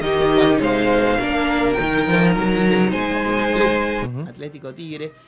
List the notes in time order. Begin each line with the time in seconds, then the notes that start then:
0.00 D#3 D#4 G4 D#5
0.60 G#3 C5 F5
1.19 A#3 D4 A#4
1.73 D#4 G5
1.79 D#3
2.07 F3
2.35 F#3 A#5
2.89 G#3 C5 G#5